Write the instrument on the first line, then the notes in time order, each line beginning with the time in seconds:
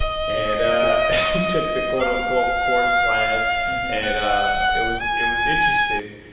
violin
0.00 D#5
2.00 F5
4.02 F#5
5.00 G#5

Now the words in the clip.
and uh, took the quote unquote course class, and uh, it was it was interesting.